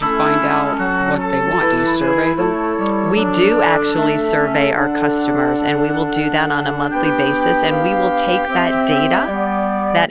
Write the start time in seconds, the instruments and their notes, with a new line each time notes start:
0.00 bassoon A3, clarinet C#4, oboe E4, flute A4
0.40 bassoon G#3
0.78 bassoon F#3, oboe F#4
1.19 oboe A4
1.57 bassoon E3, clarinet E4, flute B4
1.99 oboe G#4
2.36 bassoon A3, oboe A4, flute C#5
2.78 bassoon G3
3.14 bassoon F#3, clarinet D4, flute D5
3.55 bassoon D3
3.94 bassoon A3, flute E5
4.33 clarinet C#4
4.73 bassoon D3, clarinet D4, flute F#5
6.89 bassoon B3, oboe G4, flute G5
7.69 flute F5
8.47 bassoon C4, clarinet C4, flute E5
9.26 bassoon G3, clarinet B3, flute D5